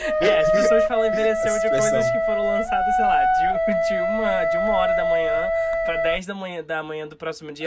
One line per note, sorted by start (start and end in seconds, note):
0.00 0.88 D#5
0.89 2.65 E5
2.65 3.53 F#5
3.53 6.17 E5